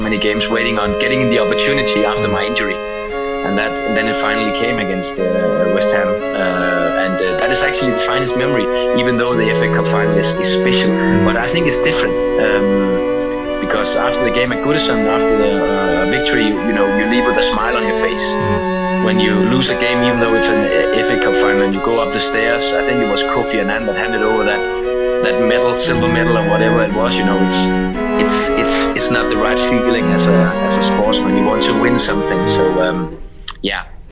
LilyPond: <<
  \new Staff \with { instrumentName = "violin" } { \time 4/4 \tempo 4 = 58 dis''2. f''4~ | f''4 dis''4 e''4 fis''8 e''8 | dis''4 cis''2 b'4~ | b'4 d''4 e''4 fis''4 |
gis''4 a''2 gis''4 | fis''4 f''2 fis''4 | dis''4 gis''4 fis''4 e''4 | dis''4 cis''4 b'4 ais'4 | }
  \new Staff \with { instrumentName = "violin" } { \time 4/4 c''2. cis''4~ | cis''4 c''4 cis''2 | b'2 ais'4 fis'4~ | fis'2 a'2 |
b'4 cis''2 d''8 cis''8~ | cis''8 b'8 cis''2. | b'2 ais'4 gis'4 | fis'4 gis'8 ais'8 dis'8 f'8 g'4 | }
  \new Staff \with { instrumentName = "viola" } { \time 4/4 gis'1~ | gis'2. fis'4~ | fis'4 gis'4 fis'8 e'8 d'4~ | d'2 cis'4 d'4~ |
d'4 fis'2~ fis'8 f'8 | fis'4 gis'2 fis'4~ | fis'4 e'8 dis'8 cis'4 b8 cis'8 | dis'8 b4 ais8 b8 cis'8 dis'4 | }
  \new Staff \with { instrumentName = "cello" } { \time 4/4 gis2. cis'4~ | cis'4 gis4 cis'4 ais4 | b4 e4 fis4 b,4~ | b,4 b4 a4 d'4 |
b4 a8 gis8 fis4 b8 cis'8 | d'4 cis'2 ais4 | b4 e4 fis4 gis8 ais8 | b4 f8 g8 gis4 dis4 | }
>>